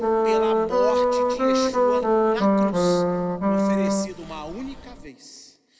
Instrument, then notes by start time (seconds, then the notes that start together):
bassoon
0.00 A3
0.69 B3
1.37 C4
1.72 B3
2.02 A3
2.39 G3
2.71 F3
3.40 G3